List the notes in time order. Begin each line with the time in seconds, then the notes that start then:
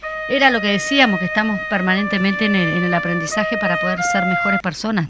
0.02 D#5
1.97 D5
3.30 D#5
3.97 F5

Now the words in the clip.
era lo que decíamos, que estamos permanentemente en el, aprendizaje para poder ser mejores personas